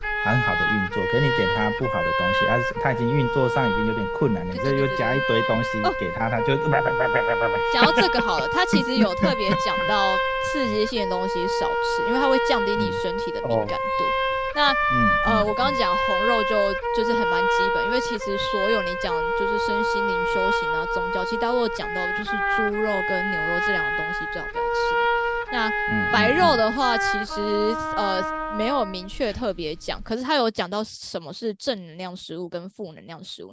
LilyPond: \new Staff \with { instrumentName = "oboe" } { \time 4/4 \tempo 4 = 66 gis'4 ais'4 c''4 ais'4~ | ais'4 c''2 ais'4~ | ais'2 c''2 | ais'2. c''4 |
d''4 c''4. ais'4. | c''4 ais'2. | gis'8 g'8 gis'2 ais'4 | gis'4. g'8 dis'2 | }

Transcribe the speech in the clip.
很好的运作。可是你给它不好的东西，啊，它已经运作上已经有点困难了，你这又加一堆东西哦。给它，它就讲到这个好了，他其实有特别讲到刺激性的东西少吃，因为它会降低你嗯身体的哦敏感度。那嗯，呃，嗯我刚刚嗯讲红肉就就是很蛮基本，因为其实所有你讲就是身心灵修行啊、宗教，其实大家都有讲到的就是猪肉跟牛肉这两个东西最好不要吃嘛。那嗯白肉的话，其实呃没有明确特别讲，可是它有讲到什么是正能量食物跟负能量食物。